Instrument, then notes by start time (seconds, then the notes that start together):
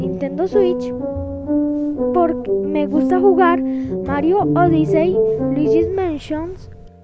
tuba
0.00 F#3
0.51 B3
0.99 C#4
1.46 D4
1.97 B3
2.46 G3
2.93 C4
3.89 F#3
4.40 D3
4.86 G3
5.12 A3
5.38 C4
5.63 A3